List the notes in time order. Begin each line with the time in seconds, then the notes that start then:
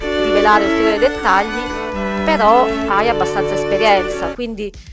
0.00 D4 F#4 A4 D5
0.49 C#4 E4 E5
0.95 D4 F#5
1.20 C#4
1.44 B3 B4
1.71 A3
1.93 G3 E5
2.40 A3 C#4 A4
2.89 D3 F#4 D5
3.87 D4
4.13 C#4